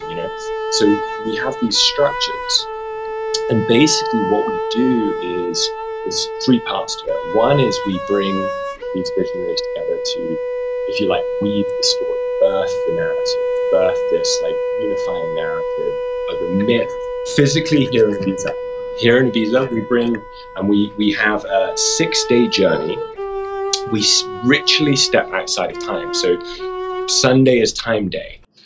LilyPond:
\new Staff \with { instrumentName = "violin" } { \time 4/4 \tempo 4 = 70 a'2 b'4 a'4~ | a'1~ | a'16 b'4 cis''4 b'4.~ b'16~ | b'1~ |
b'1~ | b'1~ | b'4 a'2 g'4 | fis'2 f'4 fis'4 | }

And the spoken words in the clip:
You know, so we have these structures, and basically what we do is there's three parts to it. One is we bring these visionaries together to, if you like, weave the story birth the narrative, birth this like unifying narrative of a myth physically here in Ibiza. Here in Ibiza, we bring and we we have a six day journey. We ritually step outside of time. So Sunday is time day.